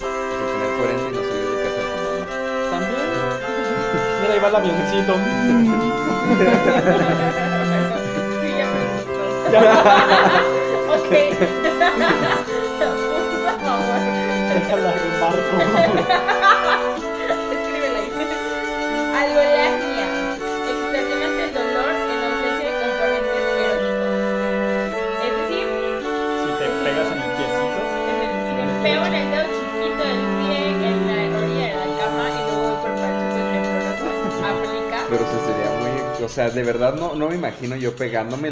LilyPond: <<
  \new Staff \with { instrumentName = "violin" } { \time 4/4 \tempo 4 = 53 c''4 d''4 e''4 f''4 | g''4 f''4 e''4 d''4 | c''2 e''4 fis''4 | g''4 fis''8 e''8 d''4 e''4 |
fis''4 g''4 fis''4 e''8 fis''8 | g''8 fis''8 e''2 fis''4~ | fis''4 e''2. | fis''4 e''2 d''4 | }
  \new Staff \with { instrumentName = "clarinet" } { \time 4/4 g'2 c''2 | b'4 a'8 b'8 c''4 b'4 | g'2. a'4 | b'4 c''4 b'4 a'4~ |
a'4 b'4 a'8 b'8 cis''4 | d''2 cis''8 b'8 a'4 | b'2 a'4 g'4 | a'4 b'4 a'2 | }
  \new Staff \with { instrumentName = "trombone" } { \time 4/4 e'4 g'2 a'4 | d'8 e'8 f'4 g'4. f'8 | e'2~ e'8 d'8 c'4 | d'4 a'8 g'8 fis'4 e'4 |
d'4. e'8 fis'8 g'8 a'4 | b'2 a'8 g'8 fis'8 e'8 | d'2 cis'2 | d'2 cis'4 fis'4 | }
  \new Staff \with { instrumentName = "cello" } { \time 4/4 c'4 b4 c'8 b8 a4 | g4 d4 e8 f8 g4 | c2 c'8 b8 a4 | g4 a4 b4 cis'4 |
d'4 b8 cis'8 d'4 cis'4 | b8 a8 g4 a4 d'8 cis'8 | b8 a8 g4 a8 g8 fis8 e8 | d4 g4 a4 d4 | }
>>